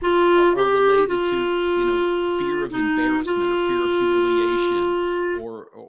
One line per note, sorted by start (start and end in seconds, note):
0.02 0.56 F4
0.56 1.07 G4
1.07 2.69 F4
2.70 3.24 D#4
3.24 5.40 F4